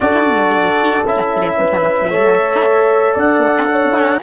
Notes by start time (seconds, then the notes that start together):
0.00 D4 F#4 A4 D5
1.05 C#4 E4 E5
1.57 B4
2.09 A3 A4 C#5
3.14 D4 D5 F#5
3.71 C#5